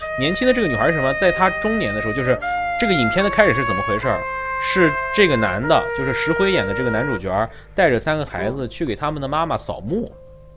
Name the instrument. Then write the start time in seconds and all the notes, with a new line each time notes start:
trumpet
0.00 D#5
2.41 F5
3.19 C#5
4.01 C5
5.63 A#4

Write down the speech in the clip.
年轻的这个女孩儿是什么？在她中年的时候，就是这个影片的开始是怎么回事儿？是这个男的，就是石灰演的这个男主角，带着三个孩子去给他们的妈妈扫墓，